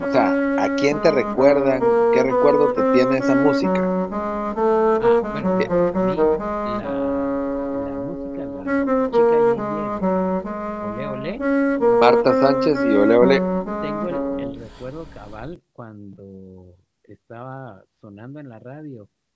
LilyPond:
\new Staff \with { instrumentName = "bassoon" } { \time 4/4 \tempo 4 = 132 cis'2 gis4 cis4 | ais4 b4 c'4 cis'4 | fis4 gis4 a4 ais8 gis8 | fis8 f8 fis8 dis8 gis4 cis4~ |
cis2. cis'8 c'8 | ais4 gis4 fis4 gis4~ | gis4 cis'4 ais4 c'4 | cis'4 fis4 gis4 cis4 | }